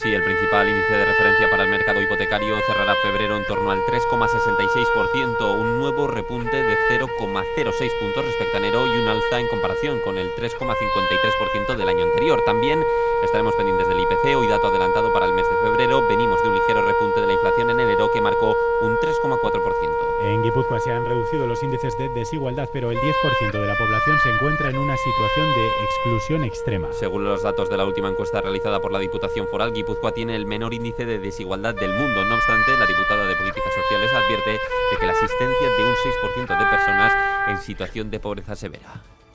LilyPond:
\new Staff \with { instrumentName = "oboe" } { \time 4/4 \tempo 4 = 51 a'2 c''4 ais'4~ | ais'4. a'8 ais'2~ | ais'4 c''4 ais'2~ | ais'1~ |
ais'2.~ ais'8 c''8 | d''4 c''4. ais'4.~ | ais'2. d''4~ | d''8 c''4 b'16 a'16 b'4 g'4 | }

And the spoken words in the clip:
Sí, el principal índice de referencia para el mercado hipotecario cerrará febrero en torno al 3,66%, un nuevo repunte de 0,06 puntos respecto a enero y un alza en comparación con el 3,53% del año anterior. También estaremos pendientes del IPC, hoy dato adelantado para el mes de febrero. Venimos de un ligero repunte de la inflación en enero que marcó un 3,4%. En Guipúzcoa se han reducido los índices de desigualdad, pero el 10% de la población se encuentra en una situación de exclusión extrema. Según los datos de la última encuesta realizada por la Diputación Foral, Guipúzcoa tiene el menor índice de desigualdad del mundo. No obstante, la diputada de Políticas Sociales advierte de que la existencia de un 6% de personas en situación de pobreza severa.